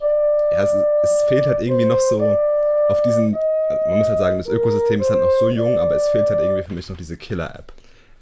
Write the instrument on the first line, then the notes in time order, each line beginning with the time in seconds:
horn
0.00 D5
1.67 C5
2.19 D5
3.32 D#5
4.45 A#4
4.98 C5
5.56 D5